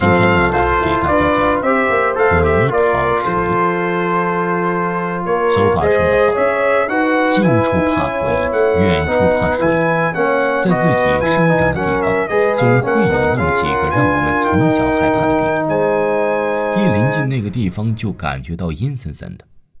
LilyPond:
<<
  \new Staff \with { instrumentName = "trumpet" } { \time 4/4 \tempo 4 = 111 f''4 c''4 d''4 e''4 | f''8 e''8 d''4 c''2~ | c''4.~ c''16 cis''4 dis''4 e''16~ | e''8. fis''4 gis''2 fis''16~ |
fis''4.~ fis''16 gis''4 fis''4 dis''16~ | dis''8. gis''4 fis''8 e''8 dis''8 f''8 fis''16~ | fis''8. f''8 fis''8 gis''4 g''4~ g''16~ | g''4 gis''2. | }
  \new Staff \with { instrumentName = "horn" } { \time 4/4 a'2 b'4 c''4~ | c''4 ais'4 a'2~ | a'4.~ a'16 ais'4 c''4 cis''16~ | cis''8. b'2 cis''4~ cis''16~ |
cis''8. b'2 cis''4 b'16~ | b'4.~ b'16 ais'4 b'4 ais'16~ | ais'8. gis'8 ais'8 b'8 ais'4.~ ais'16~ | ais'4 c''2. | }
  \new Staff \with { instrumentName = "trombone" } { \time 4/4 c'4 f'2 g'4 | a'8 g'8 f'2.~ | f'2~ f'8. gis'4~ gis'16~ | gis'8. fis'4 e'2~ e'16~ |
e'8. dis'4 e'4 cis'4 fis'16~ | fis'8. e'8 dis'8 cis'4 gis'4 cis'16~ | cis'16 dis'8 f'2~ f'16 dis'4~ | dis'1 | }
  \new Staff \with { instrumentName = "tuba" } { \time 4/4 f4 f'8 e'8 d'4 c'8 ais8 | a4 ais4 f2~ | f4.~ f16 ais4 gis4 cis'16~ | cis'8. dis'4 e'8 dis'8 cis'8 b8 a16~ |
a8. b4 e4 ais4 b16~ | b8. e4 fis4 gis4 ais16~ | ais16 b8 cis'4 d'4 dis'4~ dis'16 | dis4 gis2. | }
>>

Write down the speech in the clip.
今天呢，给大家讲鬼讨食。俗话说得好，近处怕鬼，远处怕水。在自己生长的地方，总会有那么几个让我们从小害怕的地方。一临近那个地方，就感觉到阴森森的。